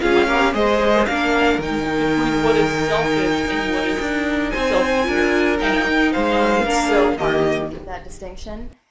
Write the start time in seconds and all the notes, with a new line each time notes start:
0.00 C#4 F4 G#4 F5
0.26 G4 A#4
0.53 G#3 G#4 C5 D#5
1.06 A#3 D4 A#4 F5
1.58 D#3 D#4 G5
3.44 D#4
3.99 D4
4.50 C4 C5 G#5
5.03 D4 F4 A#4
5.58 D#4 G5
6.12 G#3 C5 F5
6.64 A#3 D4 A#4
6.88 G#4
7.17 D#3 A#3 G4 D#5